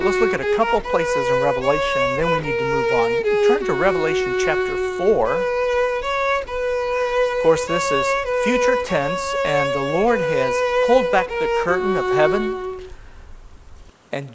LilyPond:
\new Staff \with { instrumentName = "violin" } { \time 4/4 \tempo 4 = 149 fis'4 gis'8 ais'8 b'2 | cis''4. b'8 ais'2 | gis'4 fis'2.~ | fis'4 b'2 cis''4 |
b'2. cis''4~ | cis''8 b'4. cis''2~ | cis''4 b'2. | ais'4 fis'2. | }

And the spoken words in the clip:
let's look at a couple places in Revelation, and then we need to move on. Turn to Revelation chapter 4. Of course, this is future tense, and the Lord has pulled back the curtain of heaven. And